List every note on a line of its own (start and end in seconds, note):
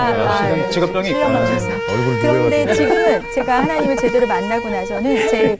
0.01 1.07 A#4
1.07 1.60 C5
1.60 2.66 A#4
2.66 3.19 A4
3.20 5.06 A#4
5.07 5.54 A4